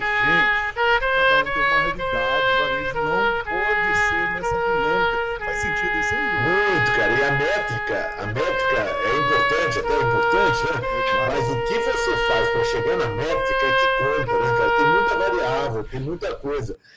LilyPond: \new Staff \with { instrumentName = "oboe" } { \time 4/4 \tempo 4 = 122 gis'4. ais'8 c''4 cis''4 | c''2 ais'4 gis'4~ | gis'4 ais'2 gis'4~ | gis'1~ |
gis'4 c''4 cis''2 | ais'2 c''4 ais'4~ | ais'2. c''4~ | c''4 ais'2. | }